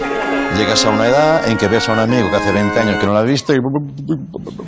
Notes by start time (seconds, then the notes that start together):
0.00 C#4 G#4 F5
0.51 C4
1.01 A#3 A#4
1.57 F#5
2.06 G#3 D#4 C5 G#5
2.60 F#5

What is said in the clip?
Llegas a una edad en que ves a un amigo que hace 20 años que no lo has visto y...